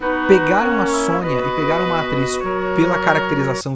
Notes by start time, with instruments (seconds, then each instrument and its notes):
0.00 bassoon B3, clarinet D#4, oboe F#4, flute B4
0.59 bassoon A#3, clarinet C#4, flute C#5
0.91 oboe E4
1.20 bassoon B3, clarinet F#4, oboe B4, flute D#5
1.82 bassoon B2
2.40 bassoon F#3, oboe A#4, flute C#5